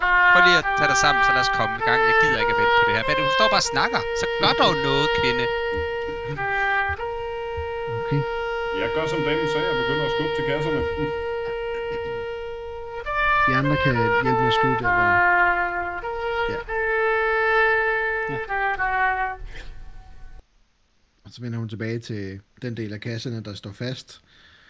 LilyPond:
\new Staff \with { instrumentName = "oboe" } { \time 4/4 \tempo 4 = 99 f'4 g'2 a'4 | ais'4 c''4 ais'2~ | ais'2~ ais'8 g'4 ais'8~ | ais'1~ |
ais'1~ | ais'4. d''4 c''8 ais'8 a'8~ | a'8 f'2 ais'4 a'8~ | a'2~ a'8 g'8 fis'4 | }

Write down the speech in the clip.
Prøv lige at tage dig sammen, så lad os komme i gang. Jeg gider ikke at vente på det her. Hvad er det? Hun står bare og snakker. Så gør dog noget, kvinde. Okay. Jeg gør som damen sagde, jeg begynder at skubbe til kasserne. De andre kan hjælpe med at skyde der, hvor... Ja. Ja. Og så vender hun tilbage til den del af kasserne, der står fast.